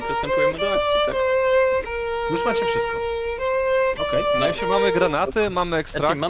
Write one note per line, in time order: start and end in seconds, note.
0.00 0.25 A#4
0.25 0.54 C5
0.58 1.11 D5
1.11 1.83 C5
1.84 3.38 A#4
3.38 3.95 C5
3.96 4.54 D5
4.56 5.14 A#4